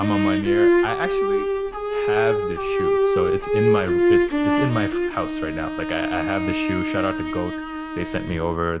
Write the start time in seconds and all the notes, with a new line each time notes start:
0.00 D#4
0.44 F4
0.86 G4
1.72 G#4
2.55 G4
3.41 G#4
3.86 F4
4.31 D4
4.70 D#4
4.91 F4
5.12 D#4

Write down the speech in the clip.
A Ma I actually have the shoe. So it's in my it's it's in my house right now. Like I, I have the shoe. Shout out to Goat. They sent me over